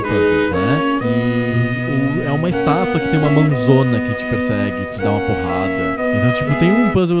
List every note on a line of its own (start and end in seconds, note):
0.00 0.50 G#3
0.00 0.51 D#4
0.00 0.53 G#4
0.00 0.53 B4
0.50 1.00 A#3
0.50 1.01 C#4
0.50 6.46 F#4
0.50 1.00 C#5
1.00 1.50 B3
1.00 2.50 B3
1.00 2.48 D#5
1.51 2.50 B2
2.50 3.48 A#3
2.50 2.75 C#4
2.50 3.24 F#5
2.76 2.98 B3
2.98 3.48 C#4
3.24 3.49 E5
3.48 4.96 B3
3.48 4.98 B3
3.48 4.98 D#5
4.98 5.96 A#3
4.98 5.98 C#4
4.98 5.47 F#5
5.48 5.97 E5
5.96 6.45 B3
5.96 6.95 B3
5.96 6.46 D#5
6.45 6.95 G#3
6.45 6.95 G#4
6.45 6.95 E5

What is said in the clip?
puzzles, né? E o- é uma estátua que tem uma mãozona que te persegue, te dá uma porrada. Então, tipo, tem um puzzle